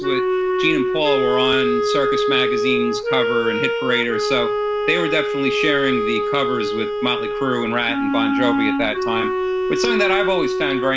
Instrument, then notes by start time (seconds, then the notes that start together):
clarinet
0.00 F#4
1.02 G#4
3.03 A#4
4.08 G#4
7.88 C#4
8.91 F#4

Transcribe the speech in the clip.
with Gene and Paul were on Circus Magazine's cover and Hit Parader, so they were definitely sharing the covers with Motley Crue and Ratt and Bon Jovi at that time. But something that I've always found very